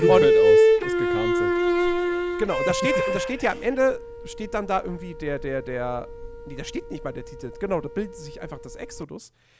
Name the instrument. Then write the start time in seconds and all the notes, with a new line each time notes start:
violin
0.00 A4
0.81 F4
2.49 C5
3.30 A#4